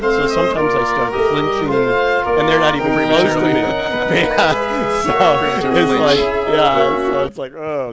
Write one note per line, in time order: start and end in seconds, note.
0.00 0.56 A3
0.00 0.56 C4
0.00 0.57 C5
0.00 0.29 F5
0.29 0.55 D#5
0.55 1.12 A#3
0.55 1.11 F4
0.55 1.69 A#4
0.55 1.11 D5
1.11 1.42 A3
1.11 1.66 G4
1.11 1.68 D#5
1.42 1.69 G3
1.66 2.25 A3
1.66 2.79 F4
1.66 2.23 C5
1.66 2.25 F5
2.23 2.80 A#3
2.23 3.89 A#4
2.23 2.78 D5
2.78 3.35 D#3
2.78 4.48 D#4
2.78 3.34 G5
3.35 3.63 D#4
3.35 4.48 F#5
3.65 3.89 C#4
3.89 4.17 B3
3.89 5.02 B4
4.23 4.50 A#3
4.48 5.06 G#3
4.48 5.04 G#4
4.48 5.61 E5
5.04 5.62 A#3
5.04 6.17 F#4
5.04 5.59 C#5
5.59 6.15 C4
5.59 6.71 G#4
5.59 6.14 D#5
6.14 6.71 C#4
6.14 6.44 E4
6.14 7.26 E5
6.44 6.72 D#4
6.72 7.28 A#3
6.72 7.29 C#4
6.72 7.29 F#4